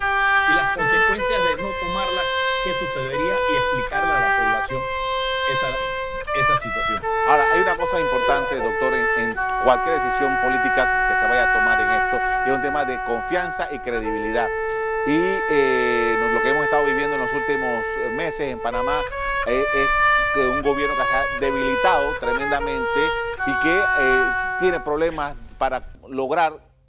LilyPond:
\new Staff \with { instrumentName = "oboe" } { \time 4/4 \tempo 4 = 77 g'4 a'8 b'8 c''2 | b'4 g'4 c''2 | d''8 e''8 a'4 b'4 a'4 | fis'1~ |
fis'2 a'2~ | a'1 | b'8 cis''8 d''4. cis''4 b'8~ | b'8 ais'16 gis'16 ais'4 fis'2 | }